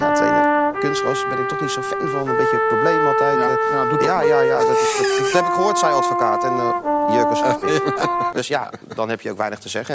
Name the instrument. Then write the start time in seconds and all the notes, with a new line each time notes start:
trombone
0.00 D4
0.74 G4
2.26 A4
4.20 A#4
4.57 A4
4.94 G4
5.32 F4
6.83 D4
7.62 G4
8.00 F4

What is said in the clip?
ja, trainer, kunstgras ben ik toch niet zo fan van. Een beetje een probleem altijd. Ja, eh. ja, ja, ja, ja, dat, is, dat, dat heb ik gehoord, zei advocaat. En uh, Jurkensen was pissig. Dus ja, dan heb je ook weinig te zeggen.